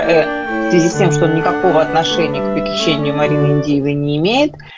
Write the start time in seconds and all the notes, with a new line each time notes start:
0.00 A#3 E4 D5 G5
0.23 D4
0.45 A3 E4 C#5
0.92 D3 D4 A4 F#5
1.41 D4
1.61 C#4
1.85 B3 B4
2.10 A3
2.32 G3 E5
2.76 A3 C#4 A4
3.00 D5
3.21 D3 F#4